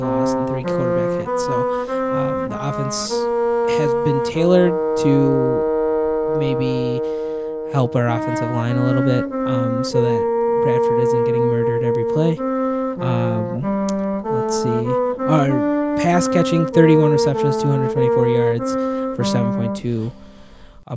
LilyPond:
\new Staff \with { instrumentName = "bassoon" } { \time 4/4 \tempo 4 = 97 c4 f4 b4 c'4 | gis4 ais2 dis4~ | dis1~ | dis4 dis'4 cis'4 c'4 |
ais1 | c'4 f4 g4 a4 | b8 c'8 d'4 c'4 ais4 | a4 ais4 c'4 g4 | }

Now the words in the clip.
loss, and three quarterback hits. So um, the offense has been tailored to maybe help our offensive line a little bit um, so that Bradford isn't getting murdered every play. Um, let's see. Our pass catching, 31 receptions, 224 yards for 7.2. A